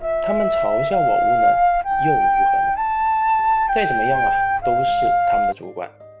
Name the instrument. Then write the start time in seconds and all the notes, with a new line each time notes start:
flute
0.00 E5
0.90 F5
1.83 G5
2.75 A5
3.68 G5
4.61 F5